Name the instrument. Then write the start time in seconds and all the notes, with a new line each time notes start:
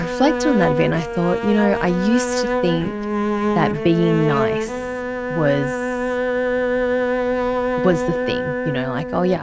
cello
0.00 B3
0.95 A#3
1.87 B3
2.83 G#3
3.75 A3
4.67 B3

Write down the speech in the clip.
reflected on that a bit and I thought, you know, I used to think that being nice was was the thing, you know, like, oh, yeah,